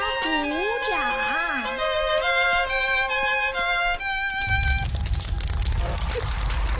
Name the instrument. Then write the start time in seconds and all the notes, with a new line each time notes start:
violin
0.00 A#5
0.43 G#5
1.78 D#5
2.21 F5
2.69 G5
3.08 G#5
3.53 F5
3.99 G5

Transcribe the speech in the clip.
鼓掌。